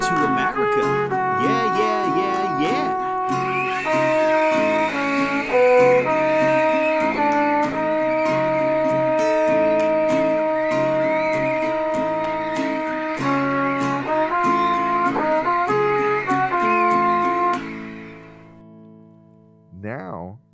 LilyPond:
\new Staff \with { instrumentName = "trombone" } { \time 4/4 \tempo 4 = 109 fis'4 gis'4 fis'2~ | fis'2. dis'4~ | dis'4 cis'4 b4 dis'4~ | dis'4 d'4 dis'2~ |
dis'1~ | dis'1 | cis'4. dis'8 f'4. dis'8 | f'8 gis'4 fis'8 f'2 | }